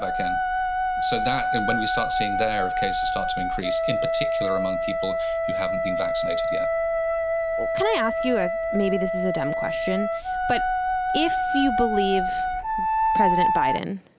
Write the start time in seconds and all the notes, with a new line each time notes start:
0.00 F#5
3.61 E5
10.22 F#5
12.62 A5